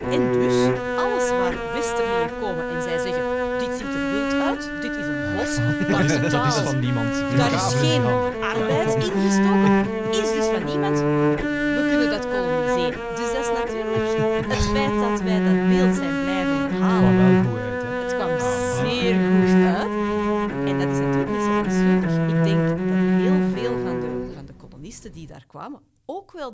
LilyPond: \new Staff \with { instrumentName = "cello" } { \time 4/4 \tempo 4 = 79 b,4 b4 ais4 b4~ | b4 cis'4 d'2~ | d'4 cis'4 b4 a4 | g4 a4 d4 d'4 |
b4 ais4 a4 gis4 | fis4 cis'4 fis4 b4~ | b4 fis4 gis4 cis4 | gis8 fis8 e4 fis4 b,4 | }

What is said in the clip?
En dus, alles waar westerlingen komen en zij zeggen... Dit ziet er wild uit, dit is een bos. Dat is, dat is van niemand. daar is geen arbeid ingestoken, is dus van niemand. We kunnen dat koloniseren. Dus dat is natuurlijk het feit dat wij dat beeld zijn blijven herhalen. kwam wel goed uit, hè? Het kwam Amai. zeer goed uit. En dat is natuurlijk niet zo onschuldig. Ik denk dat heel veel van de, van de kolonisten die daar kwamen ook wel